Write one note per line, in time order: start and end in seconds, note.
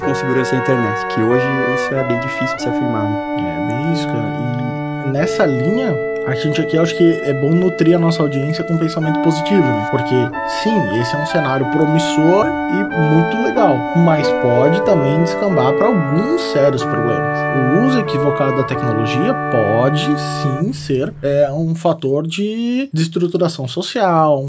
0.00 1.27 F#3
0.00 1.93 F#4
0.00 1.29 A#4
0.00 1.29 C#5
1.29 1.94 B3
1.29 1.94 B4
1.29 1.93 D5
1.93 2.58 C#4
1.93 2.58 E4
1.93 14.19 A4
1.93 2.57 E5
2.57 3.86 D4
2.57 5.15 D4
2.57 5.15 F#5
3.86 5.15 D3
5.15 9.04 A3
5.15 9.01 C#4
5.15 9.01 E5
9.01 10.30 D4
9.01 10.33 D4
9.01 10.30 F#5
10.32 11.61 C#4
10.32 10.65 E4
10.32 11.29 A5
10.65 10.97 D4
10.97 11.59 E4
11.29 11.61 G5
11.59 12.88 D4
11.59 12.90 F#5
12.88 13.56 A3
12.88 13.52 C#4
12.88 13.55 G5
13.54 13.85 D4
13.54 15.47 D4
13.54 14.84 F#5
13.85 14.18 C#4
14.20 14.51 B3
14.20 15.47 B4
14.51 14.83 A3
14.84 15.48 G3
14.84 16.79 E5
15.47 16.76 A3
15.47 16.76 C#4
15.47 20.63 A4
16.76 18.04 D3
16.76 18.06 F#4
16.76 18.05 D5
18.04 18.68 A3
18.04 18.70 E4
18.04 18.69 C#5
18.72 20.65 D3
18.72 20.65 F#4
18.72 20.67 D5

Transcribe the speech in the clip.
com segurança a internet, que hoje isso é bem difícil de se afirmar, né? É bem isso, cara. E nessa linha, a gente aqui acho que é bom nutrir a nossa audiência com um pensamento positivo, né? Porque, sim, esse é um cenário promissor e muito legal, mas pode também descambar para alguns sérios problemas. O uso equivocado da tecnologia pode, sim, ser é, um fator de destruturação social, um